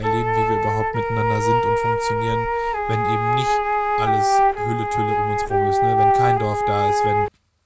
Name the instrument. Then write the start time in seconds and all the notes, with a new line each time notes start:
flute
0.02 A4
0.93 A#4
2.73 G#4
4.06 G4
4.55 G#4
5.49 G4
6.36 G#4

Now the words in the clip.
erleben, wie wir überhaupt miteinander sind und funktionieren, wenn eben nicht alles Hülle-Tülle um uns rum ist, ne? Wenn kein Dorf da ist, wenn